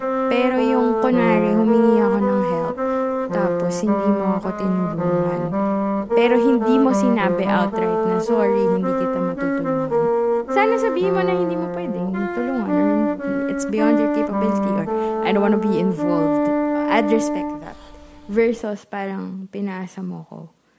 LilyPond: \new Staff \with { instrumentName = "bassoon" } { \time 4/4 \tempo 4 = 109 c'4 a4 f4 ais4 | b4 c'4 f4 g4 | gis4 f4 g4 ais4 | a8 g8 f8 g8 a4 ais4 |
c'4 cis'8 c'8 ais4 c'4 | f2 f'4 d'4 | cis'4 d'4 g4 a4~ | a4 d'2. | }